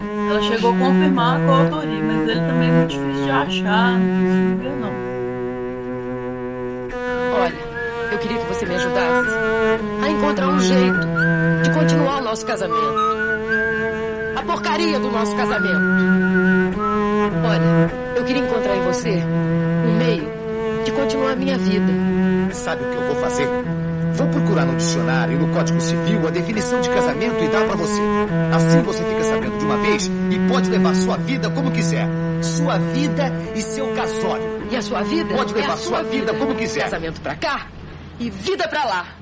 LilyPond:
\new Staff \with { instrumentName = "cello" } { \time 4/4 \tempo 4 = 52 gis8 fis8 e8 dis8 e8 cis8 fis4 | b,2 b8 ais4 b8 | a8 gis8 fis8 e4 a4.~ | a8 gis4 fis4 gis8 e8 b8~ |
b8 e4 a4 fis4 b8~ | b8 e2~ e8 b8 a8 | gis8 e8 a8 gis8 fis4 e4~ | e4 a4 gis4 a4 | }